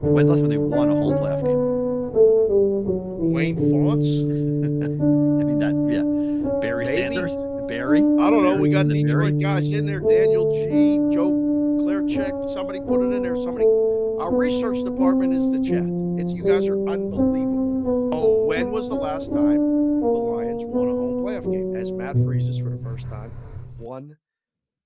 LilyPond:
\new Staff \with { instrumentName = "tuba" } { \time 4/4 \tempo 4 = 84 d4 d'8 cis'8 b4 a8 g8 | fis8 e8 d2 d'4~ | d'4 cis'2 d'4 | d2 a4 d'4~ |
d'4 cis'4 b4 a4 | b4 c'4 f4 g4 | c'4 b8 a8 b8 cis'8 d'4 | ais4 b4 fis4 b,4 | }